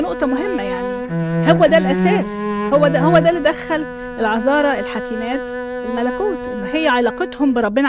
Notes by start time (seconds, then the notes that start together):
0.00 B3
1.08 E3
1.68 F#3
2.21 G#3
2.73 E3
3.30 B3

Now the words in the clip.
نقطة مهمة يعني. هو ده الأساس. هو ده هو ده اللي دخل العذارى الحكيمات الملكوت إن هي علاقتهم بربنا